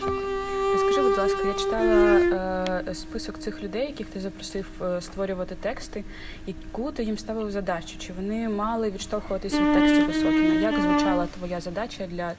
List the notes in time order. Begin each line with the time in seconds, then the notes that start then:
0.00 G4
1.78 F4
2.36 D#4
9.51 D4
10.09 D#4
10.69 D4